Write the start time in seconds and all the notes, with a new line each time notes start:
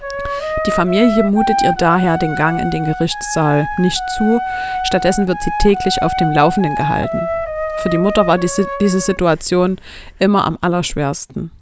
0.00 C#5
0.40 D#5
0.86 E5
1.35 G5
1.75 F#5
3.08 G#5
3.93 F#5
5.26 G#5
5.71 F#5
6.58 G#5
7.02 E5
7.46 D#5
8.34 C#5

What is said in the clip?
Die Familie mutet ihr daher den Gang in den Gerichtssaal nicht zu, stattdessen wird sie täglich auf dem Laufenden gehalten. Für die Mutter war diese, diese Situation immer am allerschwersten.